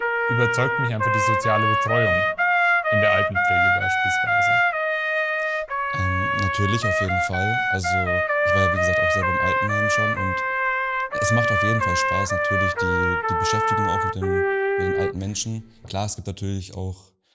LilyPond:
\new Staff \with { instrumentName = "trumpet" } { \time 4/4 \tempo 4 = 127 ais'2 c''4 cis''4 | dis''4 f''4 dis''4 f''4 | fis''4 f''4 dis''2 | cis''2~ cis''8 dis''8 f''8 fis''8~ |
fis''8 f''8 dis''8 d''4 dis''4 c''8~ | c''8 d''4 c''2 d''8~ | d''4 c''4 d''4 ais'4 | a'2 g'2 | }